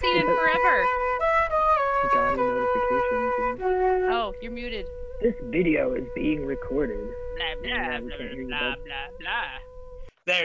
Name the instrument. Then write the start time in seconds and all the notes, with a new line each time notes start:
flute
0.01 B4
1.19 E5
1.49 D#5
1.76 C#5
2.36 B4
3.58 F#4
4.16 B4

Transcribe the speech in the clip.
seen in forever. Gaudy notifications. And Oh, you're muted. this video is being recorded. Blah blah uh, Yeah, we blah can't hear you, blah blah blah. There,